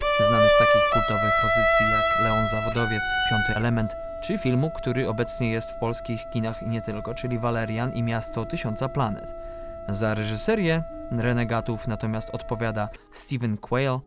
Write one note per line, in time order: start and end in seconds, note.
0.01 0.91 D5
0.91 2.73 E5
2.76 3.62 F#5
3.62 12.93 E5